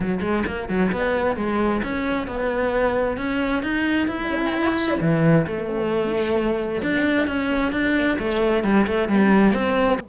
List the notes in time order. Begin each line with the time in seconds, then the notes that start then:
0.00 F#3
0.20 G#3
0.46 A#3
0.68 F#3
0.92 B3
1.36 G#3
1.83 C#4
2.27 B3
3.17 C#4
3.63 D#4
4.07 E4
5.00 E3
5.46 A3
6.82 D4
7.27 C#4
7.72 D4
8.19 A3
8.63 G3
8.86 A3
9.08 G3
9.53 C4